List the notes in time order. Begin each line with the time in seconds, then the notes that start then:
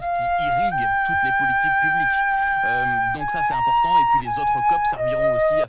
0.00 F5
0.70 G5
3.18 G#5
3.50 A#5
4.24 G#5
4.96 D#5